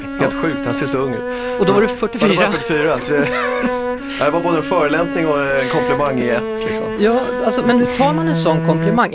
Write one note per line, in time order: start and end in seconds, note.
0.00 0.98 C#4
0.98 1.97 B3
1.97 2.97 A#3
2.99 3.98 B3
3.98 5.48 C#4
5.50 6.00 B3
6.00 6.99 A3
6.99 7.99 B3
7.99 8.98 E3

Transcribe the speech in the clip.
Helt ja. sjukt, han ser så ung ut. Och då var du 44? Ja, då var 44 så det, det var både en förolämpning och en komplimang i ett. Liksom. Ja, alltså, men hur tar man en sån komplimang?